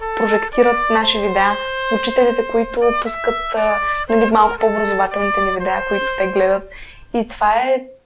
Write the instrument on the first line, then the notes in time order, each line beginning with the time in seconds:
oboe
0.00 A4
0.52 D5
1.00 C5
2.80 D5
3.05 E5
3.56 D5
4.07 C5
4.32 A#4
4.58 A4
5.10 D5
5.59 C5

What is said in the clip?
прожектират наши видеа. Учителите, които пускат а, нали, малко по-образователните ни видеа, които те гледат. И това е